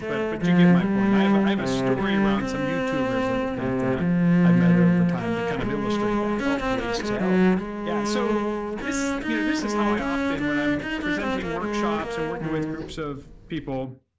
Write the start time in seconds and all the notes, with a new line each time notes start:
0.01 A3
0.41 F3
0.80 G3
1.57 C3
1.99 G3
2.40 C4
3.58 C3
3.99 F3
5.18 A#3
5.63 G#3
6.39 C#4
6.59 C4
6.79 A#3
7.01 G#3
7.19 F#3
7.57 G#3
8.81 C#4
9.22 D#4
9.62 G#3
9.98 C#4
10.38 D4
10.82 D#4
11.01 D4
11.20 C4
11.41 A#3
11.60 G#3
12.01 A#3
12.40 D#3